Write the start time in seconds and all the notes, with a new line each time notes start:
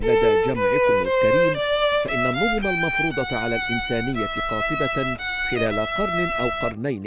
0.02 A4
0.55 B4
1.04 C5
1.54 D5
2.08 E5
2.33 F5
2.61 G5
3.10 F#5
4.14 E5
5.18 F#5
5.55 D#5
5.69 E5